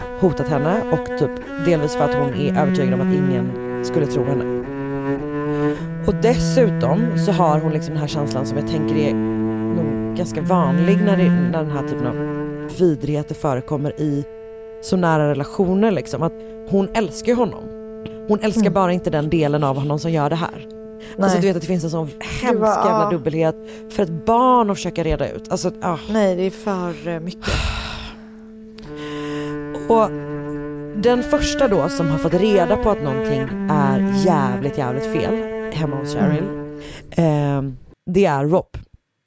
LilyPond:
\new Staff \with { instrumentName = "cello" } { \time 4/4 \tempo 4 = 52 b4~ b16 cis'16 b8 fis4 b,4 | cis8 d8 e2 a,4~ | a,4 f4 d4 a4~ | a1~ |
a1~ | a1~ | a4 d2 d'8 cis'8 | b8 a8 g4 a4 d4 | }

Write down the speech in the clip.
hotat henne och typ delvis för att hon är övertygad om att ingen skulle tro henne. Och dessutom så har hon liksom den här känslan som jag tänker är nog ganska vanlig när, det, när den här typen av vidrigheter förekommer i så nära relationer. Liksom. Att hon älskar ju honom. Hon älskar Mm. bara inte den delen av honom som gör det här. Alltså Nej. du vet att det finns en sån hemsk var- jävla dubbelhet för ett barn att försöka reda ut. Alltså, ah. Nej, det är för eh, mycket. Och den första då som har fått reda på att någonting är jävligt, jävligt fel hemma hos Cheryl, eh, det är Rob.